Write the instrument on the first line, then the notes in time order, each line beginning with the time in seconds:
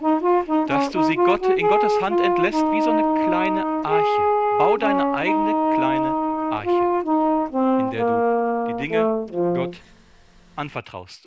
saxophone
0.00 D#4
0.20 F4
0.45 D#4
0.66 C#4
0.93 D#4
1.14 F4
1.39 F#4
1.58 G#4
2.05 F4
2.49 D#4
3.86 G#4
4.77 C#4
5.22 D#4
6.61 F4
7.03 D#4
7.49 C4
7.94 A#3
8.87 A3
9.29 F3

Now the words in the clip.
Dass du sie Gott, in Gottes Hand entlässt wie so eine kleine Arche. Bau deine eigene kleine Arche, in der du die Dinge Gott anvertraust.